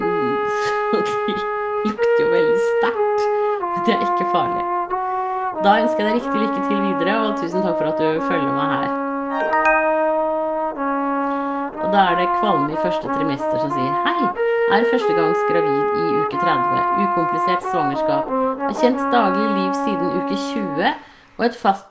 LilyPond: \new Staff \with { instrumentName = "trombone" } { \time 4/4 \tempo 4 = 92 gis'2. ais'4~ | ais'8 gis'4 f'2 fis'8~ | fis'8 dis'4 cis'2 dis'8~ | dis'8 cis'2 dis'4.~ |
dis'8 cis'4. dis'8 f'4 dis'8 | cis'8 dis'8 f'4 ais'4 gis'4~ | gis'4 f'2 fis'8 dis'8 | c'8 cis'16 dis'16 cis'2. | }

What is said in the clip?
så de lukter jo veldig sterkt. Men de er ikke farlige. Da ønsker jeg deg riktig lykke til videre, og tusen takk for at du følger meg her. Og da er det kvalme i første trimester som sier hei. Er førstegangs gravid i uke 30. Ukomplisert svangerskap. Har kjent daglig liv siden uke 20 og et fast